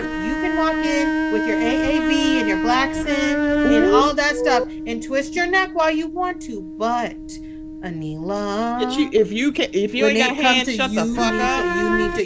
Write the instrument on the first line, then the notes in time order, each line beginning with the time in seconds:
cello
0.00 D#4
3.06 D4
4.06 D#4
11.18 F4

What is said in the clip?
You can walk in with your AAV and your black scent and all that stuff and twist your neck while you want to, but Anila. If you, if you can, if you when ain't got hands, shut the fuck up. To, you need to.